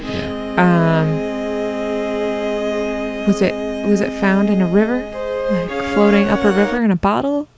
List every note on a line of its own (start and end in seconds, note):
0.00 5.66 G#3
0.00 5.10 C4
0.00 5.11 G#4
0.00 5.68 D#5
5.11 6.24 G#4
5.11 5.68 C5
5.68 6.25 C#4
5.68 6.78 C#5
5.68 6.22 F5
6.22 6.78 A#3
6.22 6.52 C#4
6.22 6.78 F#5
6.54 6.78 D#4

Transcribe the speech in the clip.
Yeah. Um was it was it found in a river? Like floating up a river in a bottle?